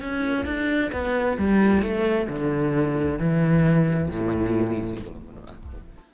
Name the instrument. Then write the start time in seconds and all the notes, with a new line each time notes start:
cello
0.00 C#4
0.45 D4
0.92 B3
1.37 G3
1.81 A3
2.28 D3
3.18 E3
4.10 A2